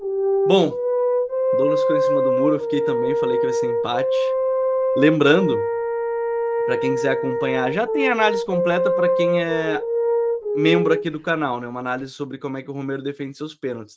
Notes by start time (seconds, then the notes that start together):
0.00 G4
0.66 B4
1.29 C5
2.58 A#4
3.90 C5
5.20 A#4
7.84 A4
8.13 A#4
8.49 C5
9.47 A#4
9.63 G#4
9.79 A#4
10.41 G#4